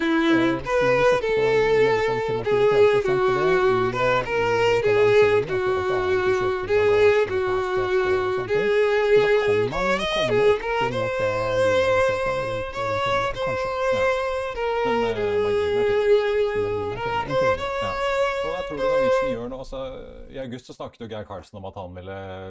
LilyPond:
\new Staff \with { instrumentName = "violin" } { \time 4/4 \tempo 4 = 99 e'4 b'4 a'2 | gis'4 fis'4. b'8 ais'4 | gis'4 fis'2 gis'4 | fis'2 gis'2 |
cis''8 dis''8 gis'8 ais'8 c''2~ | c''4 cis''4 c''2 | ais'4 gis'2. | ais'8 c''8 cis''2 c''4 | }